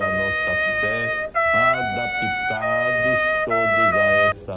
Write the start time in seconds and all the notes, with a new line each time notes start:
0.00 D#5
1.34 E5
1.74 F#5
2.61 D#5
3.49 E5
3.92 D#5